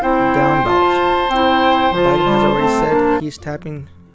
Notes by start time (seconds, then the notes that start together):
0.00 C4 E4 C5 G5
0.63 F4 A5
1.28 C4 E4 G5
1.91 F3 F4 A5
2.25 G3
2.54 A3 C4
2.88 A#3 D4